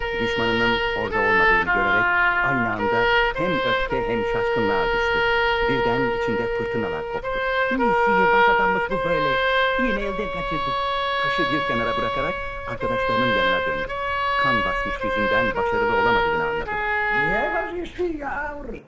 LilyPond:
\new Staff \with { instrumentName = "oboe" } { \time 4/4 \tempo 4 = 108 ais'2 a'4 f'4~ | f'4 ais'4 c''4 ais'4~ | ais'1~ | ais'4 c''4 ais'2 |
c''2 cis''2~ | cis''2. c''4~ | c''4 cis''2 c''4 | ais'2 gis'2 | }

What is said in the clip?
düşmanının orada olmadığını görerek aynı anda hem öfke hem şaşkınlığa düştü. Birden içinde fırtınalar koptu. Ne sihirbaz adammış bu böyle. Yine elden kaçırdık. Taşı bir kenara bırakarak arkadaşlarının yanına döndü. Kan basmış yüzünden başarılı olamadığını anladılar. Niye vazgeçtin ya?